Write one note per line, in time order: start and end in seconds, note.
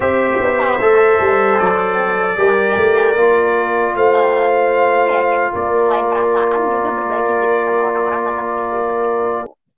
0.00 0.39 C4
0.00 0.79 G4
0.00 2.35 C5
0.00 1.58 E5
0.40 0.79 B3
0.80 1.19 A3
0.80 2.37 A4
1.20 1.59 G3
1.58 2.36 F#3
1.58 3.95 D5
2.36 2.76 G3
2.36 3.16 G4
2.36 3.95 A#4
2.76 3.16 A3
3.16 3.94 A#3
3.16 9.46 F4
3.94 5.52 A3
3.94 5.52 C5
3.94 5.54 F5
5.52 9.46 A#3
5.52 9.46 A#4
5.52 9.46 D5